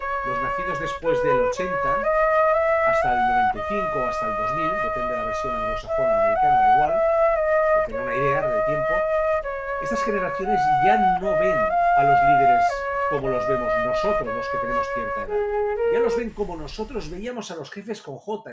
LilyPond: \new Staff \with { instrumentName = "flute" } { \time 4/4 \tempo 4 = 118 cis''2 b'4 cis''4 | dis''4 e''4 fis''4 dis''4~ | dis''2.~ dis''8 e''8~ | e''8 fis''4 e''4 dis''4 cis''8~ |
cis''8 dis''2 cis''4.~ | cis''8 fis''4. dis''4 f''4~ | f''4 cis''4 dis''2 | cis''2 gis'4 ais'4 | }